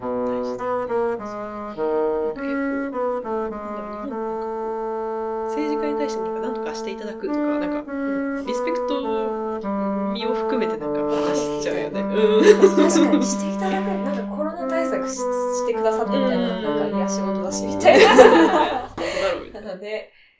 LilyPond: \new Staff \with { instrumentName = "bassoon" } { \time 4/4 \tempo 4 = 103 b,4 b8 ais8 gis4 dis4 | cis'4 b8 a8 gis4 a4~ | a1~ | a8 d'4 cis'4 b4 a8~ |
a8 g4 a4 d4.~ | d8 g2.~ g8~ | g4 c'4 b4 a8 g8 | fis8 d8 g4 g,2 | }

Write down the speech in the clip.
大事だよね。なんねか結構、なんだろう、日本ってなんかこう、政治家に対してもなんか何とかしていただくとか、なんか、うんリスペクト身を含めてなんか話しちゃうよね。おうん。確かにしていただく、 なんかコロナ対策ししてくださってみたいな、うんなんかいや仕事だしみたいな。ないので、